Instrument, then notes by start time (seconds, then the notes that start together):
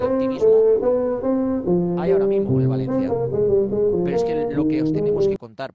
tuba
0.00 C4
0.39 A3
0.82 B3
1.22 C4
1.66 F3
2.05 G3
2.48 C3
2.87 C4
3.08 A#3
3.32 G#3
3.47 G3
3.70 G#3
3.91 F3
4.11 A#3
4.54 D#3
4.93 G#3
5.15 G3